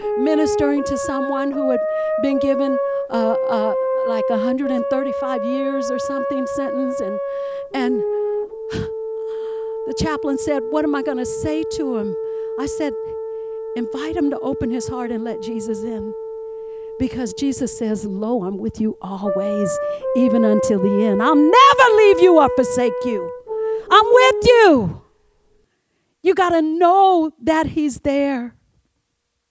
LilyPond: \new Staff \with { instrumentName = "horn" } { \time 4/4 \tempo 4 = 78 gis'4 cis''4 dis''4 cis''4 | c''2 cis''2~ | cis''2 gis'4 a'4~ | a'1~ |
a'1~ | a'1~ | a'4 d''4 c''4 b'4~ | b'2~ b'8 a'8 gis'4 | }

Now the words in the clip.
ministering to someone who had been given uh, uh, like 135 years or something sentence, and and the chaplain said, "What am I going to say to him?" I said, invite him to open his heart and let Jesus in. Because Jesus says, Lo, I'm with you always, even until the end. I'll never leave you or forsake you. I'm with you. You got to know that He's there.